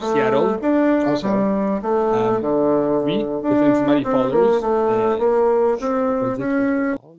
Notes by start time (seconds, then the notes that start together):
0.00 A3
0.61 D4
1.22 G3
1.81 A3
2.41 D3
3.42 D4
4.03 C4
4.31 A#3
4.60 A3
5.18 A#3
5.80 C4
6.38 C#4